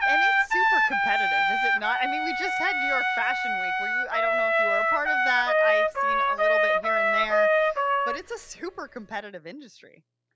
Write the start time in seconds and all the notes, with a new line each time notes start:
0.00 G5
0.50 A5
0.91 G5
1.82 F#5
4.11 E5
5.04 F#5
5.46 D#5
5.95 C#5
6.37 D#5
6.83 E5
7.30 D#5
7.75 C#5